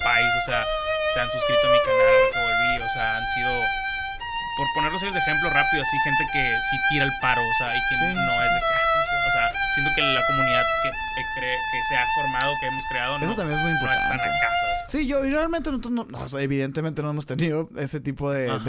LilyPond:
\new Staff \with { instrumentName = "violin" } { \time 4/4 \tempo 4 = 129 f''4 dis''2 d''4 | c''4 f''4 g''2~ | g''4 ais''2 g''4~ | g''8 a''4 g''2 a''8~ |
a''8 g''4 f''4 e''4 f''8~ | f''8 g''4 e''2 a''8~ | a''1~ | a''4 g''4. f''4. | }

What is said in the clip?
pies, o sea, se han suscrito a mi canal ahora que volví, o sea, han sido por ponerlos de ejemplo rápido, así gente que sí tira el paro, o sea, y que no es de que, ah, pinche, o sea, siento que la comunidad que eh, cree, que se ha formado, que hemos creado, Eso también es muy importante. no están acá, Sí, yo realmente nosotros no, evidentemente no hemos tenido ese tipo de,